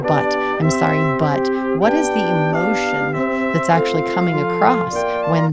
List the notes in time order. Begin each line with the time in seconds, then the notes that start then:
0.00 B3 D4 G4 D5
0.61 C4 E5
1.21 G4
1.81 B3 D4 G5
2.54 F5
3.12 C4 E5
3.70 A3 F4 F5
4.30 F3 F4 A4
4.90 A#3 D5 G5
5.23 A5
5.33 A#5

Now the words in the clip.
but I'm sorry, but what is the emotion that's actually coming across when